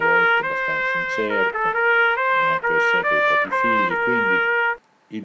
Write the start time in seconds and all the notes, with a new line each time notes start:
0.00 A#4
0.42 C5
1.29 A#4
1.53 A4
1.74 A#4
2.16 C5
2.62 A#4
3.03 D5
3.51 C5
3.90 A#4